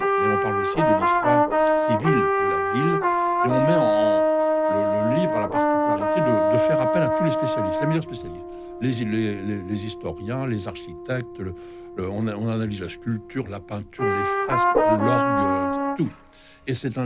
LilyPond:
\new Staff \with { instrumentName = "trombone" } { \time 4/4 \tempo 4 = 120 g'4. dis'8 f'8 d'8 dis'4 | g'2 f'4 dis'4~ | dis'2. d'4 | dis'1 |
f'1~ | f'1~ | f'1 | g'4 f'8 dis'8 cis'2 | }